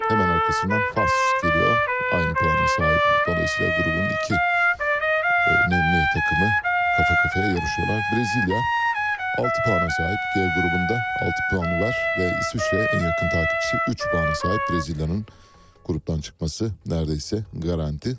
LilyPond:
\new Staff \with { instrumentName = "trumpet" } { \time 4/4 \tempo 4 = 129 a'4. b'8 c''4 d''4 | b'4 c''4 d''4 dis''4~ | dis''4~ dis''16 f''4 d''8 dis''8 f''8.~ | f''16 g''4 gis''4 f''4. fis''16~ |
fis''16 gis''2 ais''4 gis''8 fis''16~ | fis''16 e''4 fis''2~ fis''8.~ | fis''4 e''2 dis''4 | e''2 d''4 cis''4 | }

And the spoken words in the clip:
Hemen arkasından Fas geliyor. Aynı puana sahip. Dolayısıyla grubun iki önemli takımı kafa kafaya yarışıyorlar. Brezilya 6 puana sahip. G grubunda 6 puanı var ve İsviçre en yakın takipçisi 3 puana sahip. Brezilya'nın gruptan çıkması neredeyse garanti.